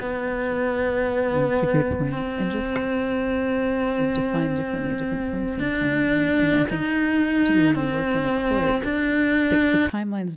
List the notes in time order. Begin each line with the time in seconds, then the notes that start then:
0.00 B3
2.11 C4
5.59 D4
6.70 D#4
7.74 C4
8.83 D4